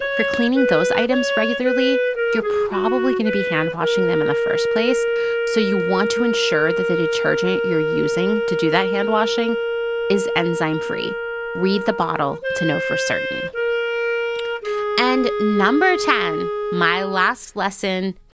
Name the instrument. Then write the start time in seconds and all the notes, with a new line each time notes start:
clarinet
0.00 C#5
0.54 B4
1.09 C#5
1.62 B4
2.15 A#4
2.42 G#4
2.69 F#4
3.21 B4
3.79 A#4
12.42 C5
13.53 A#4
14.62 G#4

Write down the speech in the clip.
for cleaning those items regularly, you're probably going to be hand washing them in the first place. So you want to ensure that the detergent you're using to do that hand washing is enzyme free. Read the bottle to know for certain. And number 10, my last lesson